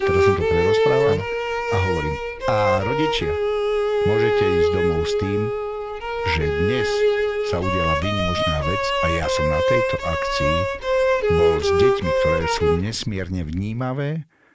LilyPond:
\new Staff \with { instrumentName = "violin" } { \time 4/4 \tempo 4 = 150 g'4 a'2 ais'4~ | ais'2 c''4 ais'4 | gis'1~ | gis'2. ais'4 |
gis'2. cis''4 | dis''4. cis''4. c''4~ | c''4 cis''2 c''4 | gis'4 g'4 c''4 ais'8 gis'8 | }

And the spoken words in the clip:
Teraz som to prerozprával Áno. a hovorím. A rodičia, môžete ísť domov s tým, že dnes sa udiela výnimočná vec a ja som na tejto akcii bol s deťmi, ktoré sú nesmierne vnímavé,